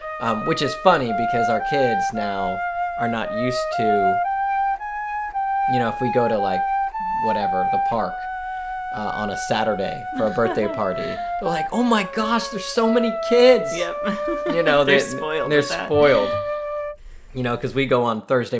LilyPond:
\new Staff \with { instrumentName = "flute" } { \time 4/4 \tempo 4 = 113 dis''2 f''4 g''4 | f''2 dis''4 f''4 | g''4 gis''4 g''4 gis''4 | g''4 a''4 g''4 fis''4~ |
fis''1 | e''4 f''8 g''8 cis''2 | e''2 d''2 | cis''2 d''2 | }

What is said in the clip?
um, which is funny because our kids now are not used to, you know, if we go to like whatever the park uh, on a Saturday for a birthday party, they're like, "Oh my gosh, there's so many kids!" yep You know, they're they- spoiled They're that. You know, because we go on Thursday.